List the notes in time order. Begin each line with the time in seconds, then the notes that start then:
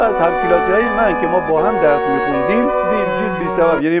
0.00 B3 F#4 D5 F#5
0.40 A3
0.76 G#3 B3 G#5
1.52 A#3 F#4 C#5 F#5
2.29 B3 D5
2.66 B4
3.04 F#3 C#5
3.43 A#4
3.62 E4